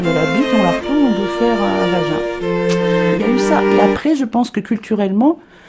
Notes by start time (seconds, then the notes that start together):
0.00 A3 C4 C5 F5
0.40 D#5
0.79 A#3 F4 A#4 D5
2.40 F3 A4 C5
2.80 D#4
3.19 G3 D4 G4 A#4